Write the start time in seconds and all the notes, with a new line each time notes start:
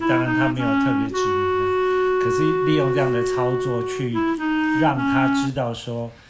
0.00 E4
0.25 D#4
0.56 C#4
1.10 F#4
4.12 E4
4.37 D#4
4.94 C#4